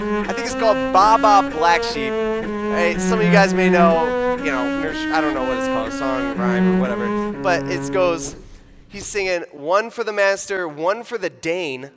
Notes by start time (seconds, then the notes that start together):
0.00 G#3
0.25 A#3
0.49 C4
1.03 C#4
1.51 A#3
1.94 A3
2.45 G#3
2.95 F#3
3.20 F3
3.43 F#3
3.91 B3
4.38 C#4
4.91 D#4
5.37 C4
5.87 C#4
6.36 F#3
6.86 G#3
7.33 C#3